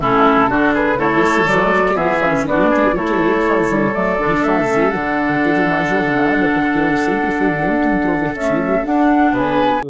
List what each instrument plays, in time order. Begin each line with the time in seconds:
0.00 bassoon A3, clarinet C#4, oboe E4, flute A4
0.48 bassoon D3, clarinet D4, oboe F#4
0.74 oboe G#4, flute B4
0.97 bassoon A3, clarinet E4, oboe A4, flute C#5
1.46 bassoon F#3, clarinet F#4, flute D5
1.94 bassoon E3, clarinet B3, oboe G#4, flute E5
2.24 clarinet C#4
2.46 bassoon B3, clarinet D4, oboe F#4, flute D5
2.70 oboe G#4
2.95 bassoon A3, clarinet E4, oboe A4, flute C#5
3.69 bassoon G3
3.92 bassoon F#3, clarinet A3, flute D5
4.18 bassoon D3, clarinet D4
4.43 bassoon A3, flute E5
4.67 clarinet C#4
4.90 bassoon D3, clarinet D4, flute F#5
7.38 bassoon D4
8.34 clarinet A3, bassoon C#4, flute E5
8.83 clarinet D4, bassoon D4, flute F#5
9.32 bassoon B3, oboe B4, flute G#5